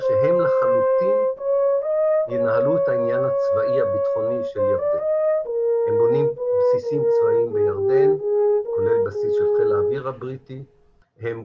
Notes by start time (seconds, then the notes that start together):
0.00 C5
1.37 C#5
1.82 D#5
2.28 C#5
4.55 C5
4.78 D5
4.98 D#5
5.45 A#4
6.36 B4
6.82 A#4
7.50 G#4
7.73 G4
8.18 G#4
8.64 A#4
9.11 G#4